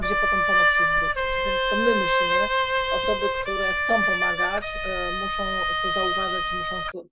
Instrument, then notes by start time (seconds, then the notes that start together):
oboe
0.02 D5
1.15 C5
3.45 D5
4.61 D#5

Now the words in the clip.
gdzie po tą pomoc się zwrócić. Więc to my musimy, osoby, które chcą pomagać, muszą to zauważać i muszą to,